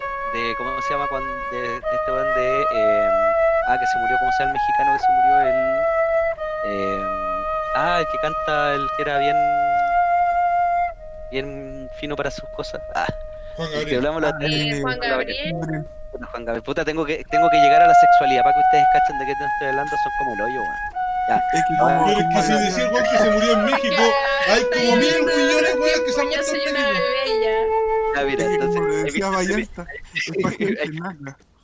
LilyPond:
\new Staff \with { instrumentName = "flute" } { \time 4/4 \tempo 4 = 66 cis''2 dis''4 e''4 | fis''4 gis''8 fis''8 e''4 dis''4~ | dis''2 f''2 | dis''1~ |
dis''2. f''4 | fis''4 gis''2 fis''4~ | fis''4 dis''4 cis''4 b'4~ | b'4 cis''4 a'4 gis'4 | }